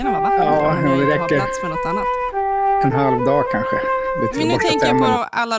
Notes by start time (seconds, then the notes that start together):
0.02 G4
0.59 C5
1.73 B4
2.32 G4
2.90 A4
3.18 B4
3.46 C5
4.33 A#4
4.59 A4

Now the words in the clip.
gärna vara vatten ja, om jag inte räcker. har plats för något annat. En halv dag kanske. Lite men nu tänker jag på alla